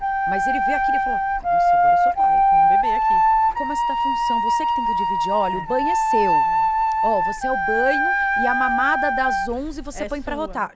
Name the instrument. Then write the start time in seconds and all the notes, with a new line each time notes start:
flute
0.00 G5
1.42 F5
2.15 G5
2.82 A5
3.54 A#5
5.66 A5
7.40 G5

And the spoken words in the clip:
Mas ele vê aquilo e fala: Nossa, agora eu sou pai. Tem um bebê aqui. Como essa da função? Você que tem que dividir. Olha, É. o banho é seu. É. Ó, você é o banho e a mamada das 11 você É põe pra sua, rotar.